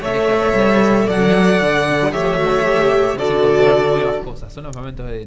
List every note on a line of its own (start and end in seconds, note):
0.00 0.53 A3
0.00 2.11 A4
0.00 1.05 C#5
0.00 1.09 E5
0.54 1.06 G3
1.05 1.61 F#3
1.05 2.10 D5
1.05 2.12 F#5
1.61 2.13 D3
2.11 3.15 A3
2.11 2.36 G4
2.11 3.18 C#5
2.11 3.18 E5
2.36 2.62 F#4
2.64 3.16 G4
3.15 4.20 D3
3.15 4.23 F#4
3.15 4.23 A4
3.15 4.23 D5